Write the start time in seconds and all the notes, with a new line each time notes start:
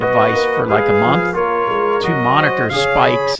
0.00 B3 F#4 B4 D#5
0.32 A#3
0.68 G#3 G#4 F5
1.03 F3
1.33 A#3 F4 A#4 C#5
1.68 G#3
2.02 F#3 F#4 D#5
2.38 C5
2.69 C#3 G#4 C#5 F5
3.01 B5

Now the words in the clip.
device for like a month to monitor spikes